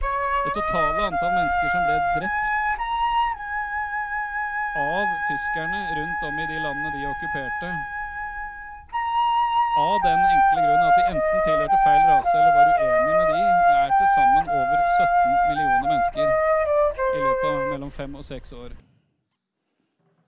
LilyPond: \new Staff \with { instrumentName = "flute" } { \time 4/4 \tempo 4 = 108 cis''4 dis''4 f''2 | gis''4 ais''4 gis''2~ | gis''1~ | gis''1 |
ais''2 g''4 f''4 | dis''4 g''4 f''4 dis''4 | f''4 g''4 f''2 | g''8 f''8 dis''4 d''8 c''4. | }